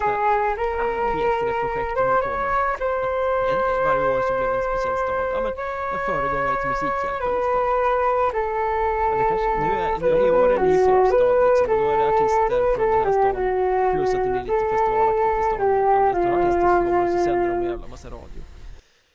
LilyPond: \new Staff \with { instrumentName = "flute" } { \time 4/4 \tempo 4 = 108 gis'4 ais'2~ ais'8 c''8 | cis''4 c''2.~ | c''2 cis''2~ | cis''4 b'2 a'4~ |
a'2 b'4 fis'4 | b'4 a'4. b'8 a'8 g'8 | fis'2 a'2 | g'4 f'2. | }